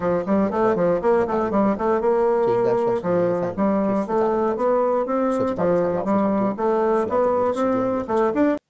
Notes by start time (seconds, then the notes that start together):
0.00 F3
0.26 G3
0.50 A3
0.75 F3
1.01 A#3
1.27 A3
1.51 G3
1.78 A3
2.00 A#3
3.02 F3
3.56 G3
4.06 A3
4.56 B3
5.06 C4
5.57 F3
6.04 G3
6.57 A3
7.08 B3
7.54 C4
8.07 A3
8.34 D4